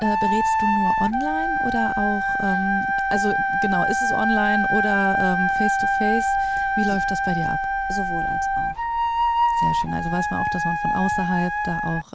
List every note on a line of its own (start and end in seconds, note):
0.00 1.09 A5
1.11 8.75 G5
8.75 9.84 A#5
9.85 12.01 G#5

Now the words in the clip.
äh, berätst du nur online oder auch, ähm, also genau, ist es online oder ähm, face to face? Wie läuft das bei dir ab? Sowohl als auch. Sehr schön. Also weiß man auch, dass man von außerhalb da auch.